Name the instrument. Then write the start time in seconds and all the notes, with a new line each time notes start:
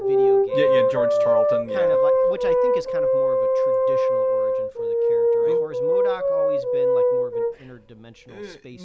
horn
0.00 G4
0.47 C5
0.94 D5
1.67 C5
2.36 B4
2.85 C5
4.75 A#4
5.70 B4
6.17 C#5
6.62 B4
7.31 A#4